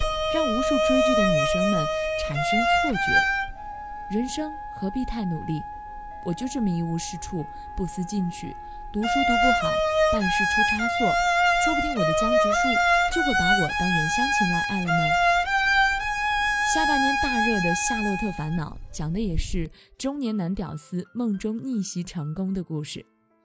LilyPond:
\new Staff \with { instrumentName = "violin" } { \time 4/4 \tempo 4 = 103 dis''1 | f''4 g''4 gis''2~ | gis''1~ | gis''2.~ gis''8 f''8~ |
f''8 dis''4 gis''4 f''4.~ | f''8 dis''4 f''4 fis''4 gis''8~ | gis''4. f''4 g''4 gis''8~ | gis''1 | }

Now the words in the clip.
让无数追剧的女生们产生错觉：人生何必太努力？我就这么一无是处，不思进取，读书读不好，办事出差错，说不定我的江直树就会把我当袁湘琴来爱了呢。下半年大热的《夏洛特烦恼》讲的也是中年男屌丝梦中逆袭成功的故事。